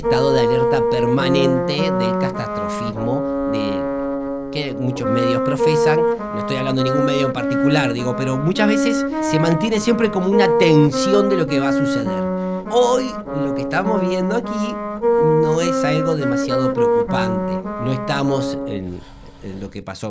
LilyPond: \new Staff \with { instrumentName = "bassoon" } { \time 4/4 \tempo 4 = 102 ais2 f4 fis4 | gis4 cis2.~ | cis8 c'4 ais4 gis4 c'8~ | c'8 cis'4 gis4 cis'4 dis'8~ |
dis'8 gis4 ais4 c'4 cis'8~ | cis'8 fis4 gis4 cis4 fis8~ | fis8 gis4 ais4 c'4 cis'8 | c'8 ais8 fis4 gis4 cis4 | }